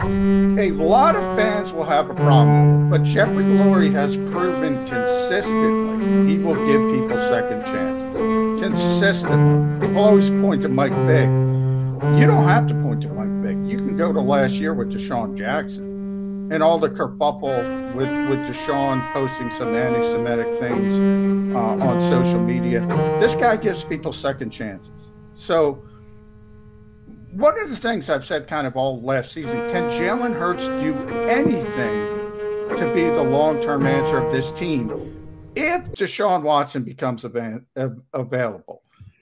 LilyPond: \new Staff \with { instrumentName = "double bass" } { \time 4/4 \tempo 4 = 55 g4 fis4 d4 g4 | c'8 b8 a8 g8 a8 b8 c'8 a8 | f8 d8 g4 c4 d4 | g1 |
c'8 d'8 dis'4 ais4 g4 | f4 dis4 gis2~ | gis2. ais4 | c'8 ais8 gis4 ais4 dis4 | }